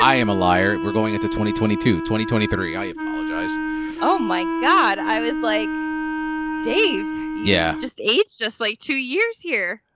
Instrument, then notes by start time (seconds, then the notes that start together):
clarinet
0.01 E4
2.95 D#4
3.96 E4
4.93 D#4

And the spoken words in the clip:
I am a liar. We're going into 2022, 2023. I apologize. Oh my god! I was like, Dave. You Yeah. Just aged just like two years here.